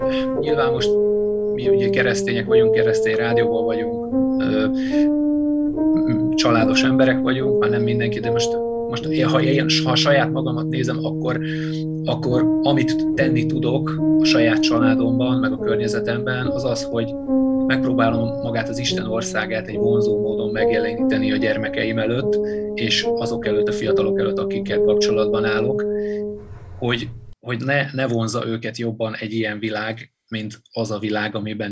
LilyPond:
\new Staff \with { instrumentName = "tuba" } { \time 4/4 \tempo 4 = 73 c'8 ais8 gis4 g4 a4 | ais4 c'4 d'4 dis'4 | c'4 gis4 ais4 dis4~ | dis2. dis'4 |
dis4 dis'4 c'4 gis4 | cis'4 c'4 cis'4 fis4 | gis4 ais8 c'8 cis'4 gis4 | ais8 gis8 g4 gis2 | }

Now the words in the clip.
nyilván most mi ugye keresztények vagyunk, keresztény rádióból vagyunk, családos emberek vagyunk, már nem mindenki, de most, most ha én ha saját magamat nézem, akkor, akkor amit tenni tudok a saját családomban, meg a környezetemben, az az, hogy megpróbálom magát az Isten országát egy vonzó módon megjeleníteni a gyermekeim előtt, és azok előtt, a fiatalok előtt, akikkel kapcsolatban állok, hogy, hogy ne, ne vonza őket jobban egy ilyen világ, mint az a világ, amiben